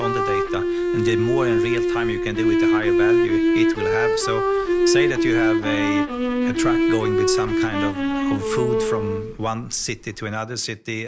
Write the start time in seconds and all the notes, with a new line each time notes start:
0.00 G4
0.47 F4
2.35 E4
2.83 F4
3.28 E4
3.76 A4
4.20 G4
4.66 F4
5.15 E4
5.62 D4
6.07 B3
6.54 E4
6.99 F#4
7.49 E4
7.71 D4
7.93 C#4
8.39 A3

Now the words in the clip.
on the data. And the more in real time you can do it, the higher value it will have. So say that you have a, a truck going with some kind of, of food from one city to another city